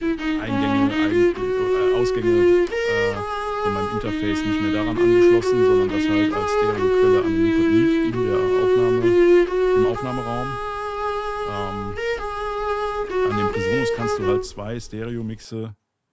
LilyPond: \new Staff \with { instrumentName = "viola" } { \time 4/4 \tempo 4 = 133 e'8 dis'8 cis'4 dis'8 f'8 fis'4~ | fis'4 f'4 ais'4 gis'4~ | gis'4 dis'2 f'4 | fis'4 dis'4 gis'4 fis'4 |
e'2 fis'2 | f'4 fis'4 gis'2~ | gis'2~ gis'8 ais'8 gis'4~ | gis'4 fis'8 gis'8 ais'4 gis'8 fis'8 | }